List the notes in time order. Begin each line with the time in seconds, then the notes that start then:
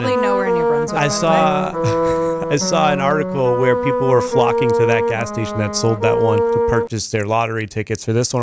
0.02 B3
0.44 A#3
0.86 G#3
1.27 F#3
1.71 E3
2.59 F#3
3.42 B3
4.30 A#3
5.14 G#3
5.99 A#3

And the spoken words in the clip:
probably nowhere near Brunswick. I saw I saw an article where people were flocking to that gas station that sold that one to purchase their lottery tickets for this one.